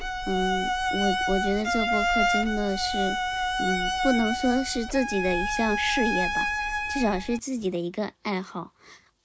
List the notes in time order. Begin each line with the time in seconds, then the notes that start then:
0.00 F#5
1.64 F5
2.45 F#5
4.92 G#5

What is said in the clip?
嗯，我我觉得这播客真的是，嗯，不能说是自己的一项事业吧，至少是自己的一个爱好。